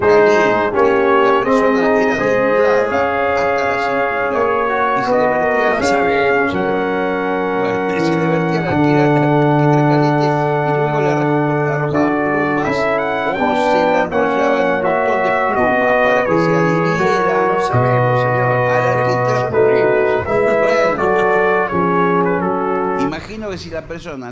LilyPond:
<<
  \new Staff \with { instrumentName = "trumpet" } { \time 4/4 \tempo 4 = 83 c''4 cis''4 dis''2 | f''2 cis''4 dis''4 | f''4 fis''2.~ | fis''1~ |
fis''8 d''4 e''8 fis''8 g''4 fis''8~ | fis''8 e''4 dis''4 cis''4.~ | cis''8 dis''2~ dis''8 b'4 | e''4 d''4 cis''8. b'16 a'4 | }
  \new Staff \with { instrumentName = "horn" } { \time 4/4 gis'4 g'4 gis'4 c''4 | cis''2. b'8 ais'8 | gis'4 ais'2. | a'1~ |
a'2~ a'8 b'4 cis''8~ | cis''4. b'2 ais'8~ | ais'8 b'2~ b'8 fis'4 | b'4 a'4 gis'4 fis'4 | }
  \new Staff \with { instrumentName = "trombone" } { \time 4/4 dis'4 cis'4 c'8 dis'8 gis'4~ | gis'2~ gis'8 fis'4. | cis'1 | d'1~ |
d'8 fis'4 e'4 d'4 cis'8~ | cis'8 fis'2 gis'4 fis'8~ | fis'2. dis'4 | e'4 fis'4 cis'2 | }
  \new Staff \with { instrumentName = "tuba" } { \time 4/4 gis4 ais4 c'4 gis4 | cis'2 ais4 b4 | cis'4 fis2 e4 | d1~ |
d8 d'4 cis'4 b4 ais8~ | ais4. b4 e4 fis8~ | fis8 b,2~ b,8 a4 | gis4 fis4 f4 fis4 | }
>>